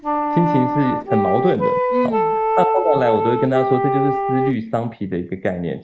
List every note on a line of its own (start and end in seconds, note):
0.00 1.03 D4
1.05 1.57 G4
1.58 2.09 B4
2.09 3.49 A4
3.49 4.52 G4